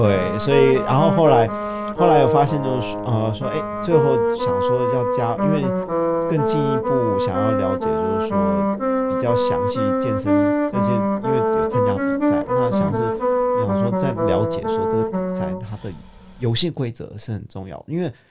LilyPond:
\new Staff \with { instrumentName = "bassoon" } { \time 4/4 \tempo 4 = 123 gis4 ais8 gis8 g8 dis8 gis4 | dis4 gis,2 gis4 | ais4 b2 g8 fis8 | e4 a4 b4 c'4 |
a4 g4 c'4 b4 | c'4 d'4 g4 a4 | b8 cis'8 d'8 b8 g8 a8 b4 | g8 fis8 e4 a4 fis4 | }